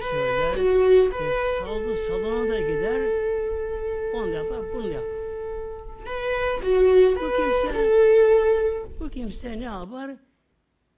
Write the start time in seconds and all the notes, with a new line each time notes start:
0.00 B4
0.55 F#4
1.11 B4
1.66 A4
6.06 B4
6.62 F#4
7.15 B4
7.73 A4